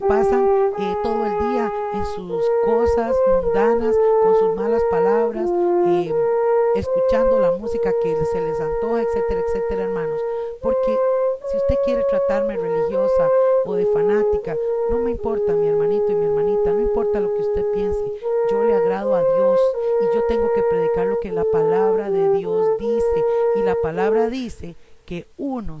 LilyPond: \new Staff \with { instrumentName = "horn" } { \time 4/4 \tempo 4 = 79 g'4 gis'2 ais'4 | c''8 ais'8 a'4 ais'4 f'4 | ais'4 c''4 ais'2~ | ais'2 c''4 cis''4~ |
cis''8 ais'8 c''4 gis'4 ais'4 | gis'1 | ais'4 c''4 ais'2 | a'4 g'8 a'8 ais'4. a'8 | }